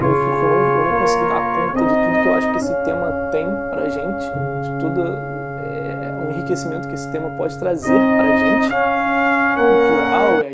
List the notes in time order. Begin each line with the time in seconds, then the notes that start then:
0.00 C#3 F4 G#4 C#5
0.89 A#3 A#4
1.73 C4 D#4 G#4 D#5
2.61 C#4 F5
4.34 C#3
7.82 C4 D#4 D#5
8.69 C#4 F5
9.56 A#3 A#4 F#5